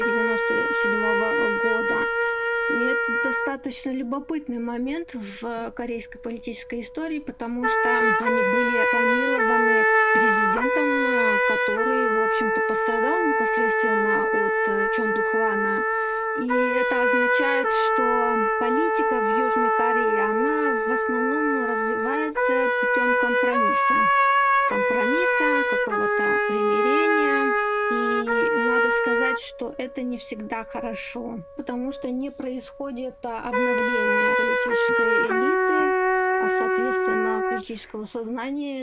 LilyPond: \new Staff \with { instrumentName = "trumpet" } { \time 4/4 \tempo 4 = 51 ais'2. b'4~ | b'2~ b'8 a'8 b'4 | a'4 b'4 a'2~ | a'2 b'4 a'4~ |
a'2. b'4 | cis''4 b'4 gis'2 | ais'4 cis''2.~ | cis''8 b'4 ais'8 fis'2 | }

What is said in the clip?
1997 года. Это достаточно любопытный момент в корейской политической истории, потому что они были помилованы президентом, который, в общем-то, пострадал непосредственно от Чон Духвана. И это означает, что политика в Южной Корее, она в основном развивается путем компромисса. Компромисса, какого-то примирения, и надо сказать, что это не всегда хорошо, потому что не происходит обновление политической элиты, а, соответственно, политического сознания